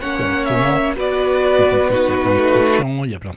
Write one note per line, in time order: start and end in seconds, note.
0.00 0.96 A#3
0.00 0.96 C#4
0.00 0.95 C#5
0.00 0.44 F#5
0.44 0.92 E5
0.96 2.36 B3
0.96 1.89 F#4
0.96 1.91 B4
0.96 1.89 D5
1.89 2.83 D#4
1.89 2.83 F#4
1.89 2.83 B4
2.36 2.83 A3